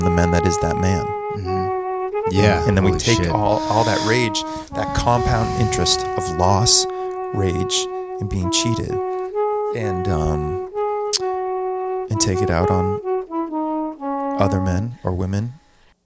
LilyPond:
\new Staff \with { instrumentName = "saxophone" } { \time 4/4 \tempo 4 = 129 gis'2. fis'4~ | fis'8 gis'16 a'16 gis'4 fis'8 e'8 dis'4~ | dis'2 cis'4 fis'4~ | fis'1~ |
fis'2 e'4 fis'4 | gis'4 fis'2 gis'4 | fis'2 e'8 fis'8 gis'4 | fis'8 e'8 dis'4 cis'2 | }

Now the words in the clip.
the men that is that man. Mm-hmm. Yeah. And, then we take shit. all all that rage, that compound interest of loss, rage, and being cheated, and um and take it out on other men or women.